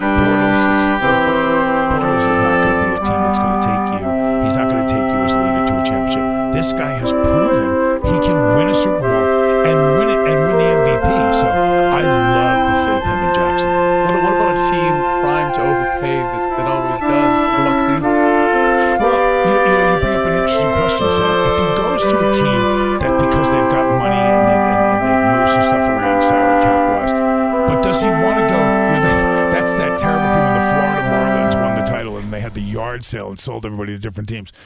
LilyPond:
<<
  \new Staff \with { instrumentName = "flute" } { \time 4/4 \tempo 4 = 60 b'4 c''4 d''2 | e''2. d''8 c''8 | d''4 e''2 f''4 | g''4 a''2~ a''8 g''8 |
a''2 f''2 | e''4 d''2 c''4 | d''4 e''4 f''4 e''4~ | e''4 d''2 e''4 | }
  \new Staff \with { instrumentName = "oboe" } { \time 4/4 g'2 a'4 g'4~ | g'1~ | g'4 c''2.~ | c''1~ |
c''4 e''4 a'4 d''4~ | d''8 c''4. b'4 g'4~ | g'1 | a'2 g'2 | }
  \new Staff \with { instrumentName = "clarinet" } { \time 4/4 d'4 c'2 b4 | c'2. e'4 | d'4 g'2 c'8 f'8~ | f'8 e'8 f'2.~ |
f'4 e'4 f'4 g'4~ | g'8 a'16 ais'16 a'4 g'8 f'8 e'4 | b4 c'4 d'4 c'4~ | c'2 b4 g4 | }
  \new Staff \with { instrumentName = "bassoon" } { \time 4/4 g4 e4 f4 g4 | c2. c'4 | b4 c'4. ais8 a8 f8 | c'4 f2 f'4~ |
f'8 e'8 d'8 cis'8 d'8 c'8 b4 | c'4 f4 g4 c4 | g4 c'4 b4 c'8 b8 | a8 g8 f4 g4 c4 | }
>>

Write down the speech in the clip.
Bortles is Bortles is not going to be a team that's going to take you. He's not going to take you as a leader to a championship. This guy has proven he can win a Super Bowl and win it and win the MVP. So I love the fit of him in Jacksonville. What what about a team primed to overpay that, that always does? What about Cleveland? Well, you know, you know, you bring up an interesting question, Sam. If he goes to a team that because they've got money and they've and, and they've moved some stuff around salary cap wise, but does he want to go? You know, that's that terrible thing when the Florida Marlins won the title and they had the yard sale and sold everybody to different teams.